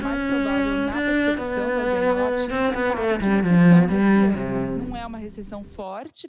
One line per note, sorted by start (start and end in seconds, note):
0.00 0.92 C#4
0.92 1.37 D4
1.37 2.50 B3
2.50 2.73 C4
2.74 2.96 B3
2.97 3.20 A3
3.20 3.43 G3
3.43 3.88 F3
3.88 4.34 G3
4.35 4.80 C3